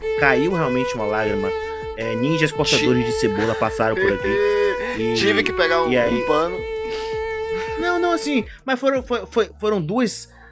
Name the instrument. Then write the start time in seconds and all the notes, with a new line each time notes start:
violin
0.02 A4
0.50 B4
0.98 A4
2.00 B4
2.50 A4
3.98 B4
4.97 A4
5.19 G4
5.42 F#4
5.95 B4
6.45 A4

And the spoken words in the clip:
Caiu realmente uma lágrima. É, ninjas cortadores de cebola passaram por aqui. E, Tive que pegar um, aí... um pano. Não, não, assim, mas foram, foi, foi, foram duas